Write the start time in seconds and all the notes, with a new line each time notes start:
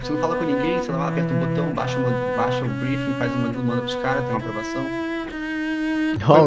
0.02 B3
0.87 E3
1.76 B3
2.66 C#4
3.54 B3
4.40 E4
5.31 D#4